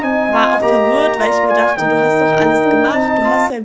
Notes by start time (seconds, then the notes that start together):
0.00 C4 D#4 D#5 G#5
0.31 F4
0.62 A#3 G4 A#5
1.19 F4 D5
1.49 G#5
1.77 D#3 D#4 A#4 G5
2.36 D#4
2.63 D4
2.92 C4 D#5 A5
3.23 F4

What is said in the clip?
war auch verwirrt, weil ich mir dachte, du hast doch alles gemacht, du hast ja